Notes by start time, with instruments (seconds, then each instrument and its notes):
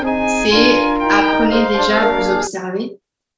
0.00 tuba C4, trombone D#4, flute G#4, oboe G#5
0.50 tuba D4, trombone F4, flute A#4
0.99 tuba D#4, oboe G5
1.24 trombone D#4
1.49 tuba G#3, flute C5, oboe F5
1.76 trombone D4
1.86 trombone C4
1.97 tuba A#3, trombone D4, flute A#4
2.24 flute G#4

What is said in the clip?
c'est apprenez déjà à vous observer